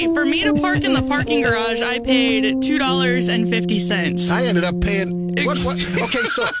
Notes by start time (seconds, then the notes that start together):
0.00 E4
0.41 D4
0.84 C4
1.26 A#3
2.05 C4
2.85 F3